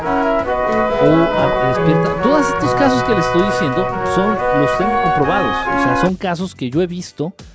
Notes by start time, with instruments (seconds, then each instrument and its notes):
0.00 double bass C#4, trombone E4, oboe A#4, flute F#5
0.23 flute E5
0.42 double bass B3, trombone F#4, oboe B4, flute D#5
0.67 double bass A3
0.89 double bass G#3, trombone B3, flute E5
1.10 trombone C#4
1.30 double bass F#3, trombone D#4, flute D#5
1.53 trombone F#4
1.74 double bass E3, trombone G#4, flute C#5
2.18 double bass F#3, trombone F#4, oboe A#4
2.62 double bass B2, oboe B4, flute D#5
3.50 double bass B3
3.91 double bass F#3, oboe A#4, flute C#5
4.37 double bass B3, oboe B4, flute D#5
4.78 double bass A#3, oboe C#5, flute F#5
5.22 double bass C4, oboe D#5, flute G#5
5.64 double bass C#4, trombone F4, oboe C#5
5.87 oboe B4